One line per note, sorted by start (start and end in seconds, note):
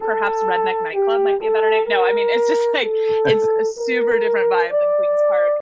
0.00 0.93 A4
0.93 1.40 G4
1.41 1.86 A4
1.86 2.80 A#4
2.81 3.75 A4
3.77 4.70 A#4
4.70 5.60 D5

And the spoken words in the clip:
Perhaps redneck nightclub might be a better name. No, I mean, it's just like, it's a super different vibe than Queen's Park.